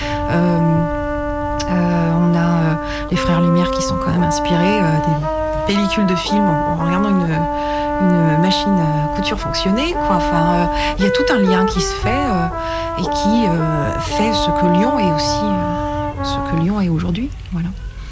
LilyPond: \new Staff \with { instrumentName = "trombone" } { \time 4/4 \tempo 4 = 115 d'1~ | d'2 c'2 | d'2 dis'4 e'4 | d'4 cis'4 d'2~ |
d'2 e'4 d'4~ | d'4 b'4 a'8 g'8 fis'4 | e'4 d'4 e'4 d'4~ | d'2. cis'4 | }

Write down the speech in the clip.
Euh, euh, on a euh, les frères Lumière qui sont quand même inspirés des pellicules de films en, regardant une, machine à couture fonctionner. Quoi. Il y a tout un lien qui se fait et qui fait ce que Lyon est aussi, ce que Lyon est aujourd'hui. Voilà.